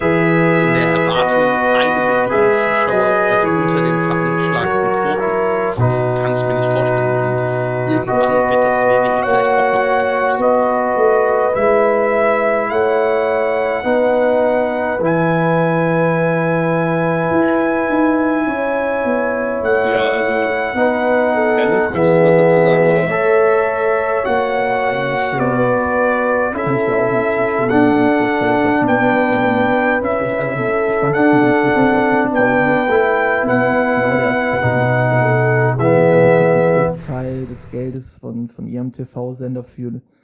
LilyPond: <<
  \new Staff \with { instrumentName = "trumpet" } { \time 4/4 \tempo 4 = 52 e''4 dis''4 e''8 dis''8 cis''4~ | cis''4 b'2 dis''4 | fis''4 dis''4 e''4 fis''4~ | fis''4 gis''2.~ |
gis''4 fis''2 e''4~ | e''4 fis''4 d''4 e''4 | fis''4 g''4 e''4 fis''4 | g''4 fis''2 e''4 | }
  \new Staff \with { instrumentName = "horn" } { \time 4/4 b'1 | ais'4 fis'2 b'4 | cis''4 b'2 cis''4 | b'1 |
cis''2 b'8 a'8 gis'4 | cis''2 b'4 a'4~ | a'4 b'4. a'4. | b'2~ b'8 a'8 gis'4 | }
  \new Staff \with { instrumentName = "trombone" } { \time 4/4 gis'4 fis'4 gis'2 | fis'8 e'8 dis'2 fis'4~ | fis'2 e'2 | dis'4 e'2.~ |
e'2 dis'4 b4 | a'4 fis'2 e'4 | d'2 e'4 d'4~ | d'8 e'4. dis'4 b4 | }
  \new Staff \with { instrumentName = "tuba" } { \time 4/4 e4 b4 gis8 fis8 e4 | fis4 b,2 b4 | ais4 b8 a8 gis4 a4 | b4 e2 e'8 dis'8 |
cis'8 b8 a4 b4 e4 | a4 ais4 b4 cis'4 | d'4 b4 cis'4 d'8 c'8 | b8 a8 b4 b,4 e4 | }
>>